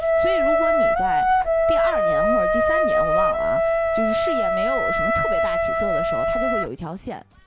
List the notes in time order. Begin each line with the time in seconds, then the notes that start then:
0.00 E5
0.95 F#5
1.44 E5
1.91 D#5
3.32 E5